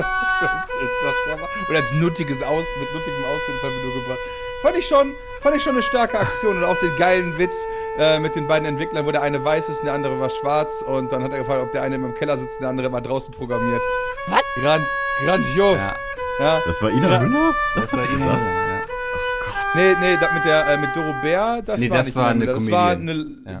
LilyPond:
\new Staff \with { instrumentName = "oboe" } { \time 4/4 \tempo 4 = 89 fis'4 b'4 cis''4 b'4~ | b'1 | cis''4 b'2 a'4~ | a'1~ |
a'1 | b'4 cis''2. | b'4 a'8 d''4 cis''8 a'4 | b'4 g'2. | }